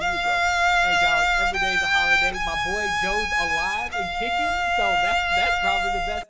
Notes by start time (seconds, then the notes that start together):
0.00 F5
1.53 G5
2.33 G#5
3.91 F5